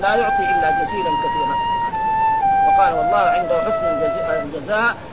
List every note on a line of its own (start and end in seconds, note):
0.00 0.87 G5
0.87 1.89 A#5
1.90 2.40 A5
2.40 2.92 G5
2.92 3.42 F5
3.42 4.45 E5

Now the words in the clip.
لا يعطي إلا جزيلا كثيرا. وقال والله عنده حسن الجزاء